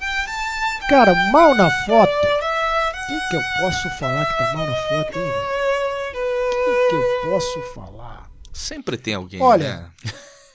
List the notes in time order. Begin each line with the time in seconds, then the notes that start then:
0.00 G5
0.26 A5
0.81 G5
1.34 F#5
1.88 D5
2.41 E5
2.93 F#5
4.02 E5
4.55 D#5
5.12 C#5
6.13 B4